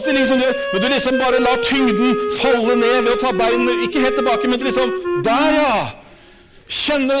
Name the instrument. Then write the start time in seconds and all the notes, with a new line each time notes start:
clarinet
0.00 C5
0.44 C#5
1.08 C5
1.27 A#4
1.74 G#4
2.39 A#4
2.62 G#4
3.28 F#4
3.48 F4
3.91 G#4
4.58 F#4
5.01 F4
5.23 C#4